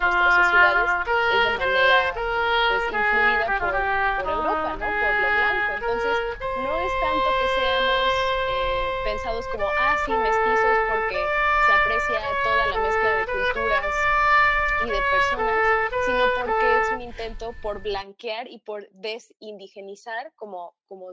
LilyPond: \new Staff \with { instrumentName = "oboe" } { \time 4/4 \tempo 4 = 113 f'2 ais'4 c''4 | ais'4. gis'4 g'16 f'16 g'4 | dis'4 gis'2 ais'4 | c''1~ |
c''2 d''4 a'4~ | a'4 d''2 cis''4 | a'4 b'8 cis''8 d''2 | cis''4 a'4 b'4 a'4 | }